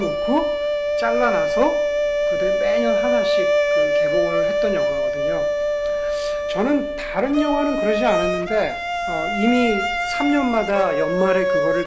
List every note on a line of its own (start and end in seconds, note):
0.00 7.33 D5
7.33 8.46 D#5
8.46 10.72 F5
10.73 11.86 C#5